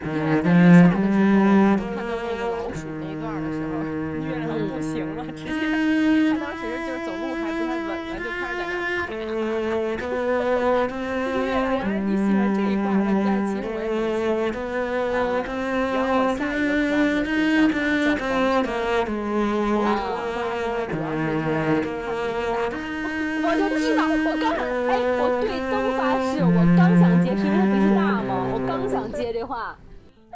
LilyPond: \new Staff \with { instrumentName = "cello" } { \time 4/4 \tempo 4 = 66 dis8 f8 g4 ais4 dis4~ | dis2 dis'4 e'4~ | e'4 f'4 a4 b4 | c'4 g2 a4 |
b4 c'4 d'4 dis'8 d'8 | c'8 ais8 gis4 ais4 dis4 | ais4 dis'2 b4 | c'4 f4 g4 c4 | }